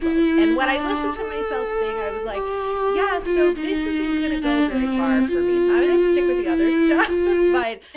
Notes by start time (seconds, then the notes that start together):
0.02 E4
0.59 D4
1.16 A4
2.34 G4
3.25 F4
3.55 D#4
4.42 D4
4.70 C4
5.28 F4
6.45 E4
7.08 F4